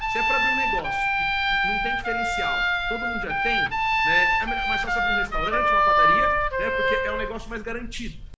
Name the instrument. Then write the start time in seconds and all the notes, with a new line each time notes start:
oboe
0.00 A5
0.83 G5
2.03 F5
3.29 G5
3.71 A5
4.46 G5
4.86 F5
5.31 D#5
5.51 D5
6.51 C5